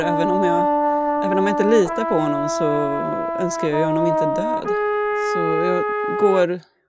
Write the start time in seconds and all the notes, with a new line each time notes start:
0.00 D4
1.87 E4
3.70 D#4
4.64 G#4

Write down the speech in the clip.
Även om, jag, även om jag inte litar på honom så önskar jag ju honom inte död. Så jag går